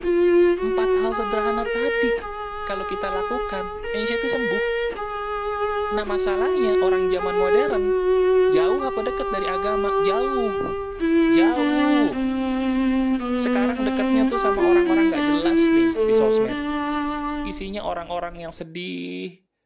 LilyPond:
\new Staff \with { instrumentName = "viola" } { \time 4/4 \tempo 4 = 109 f'4 fis'4 gis'4 ais'4 | gis'2. ais'4~ | ais'4 gis'2 fis'4~ | fis'4 gis'4 fis'2 |
g'1 | e'4 d'4 c'2 | b4 c'4 g'8 f'8 e'8 d'8 | e'4 a4 d'2 | }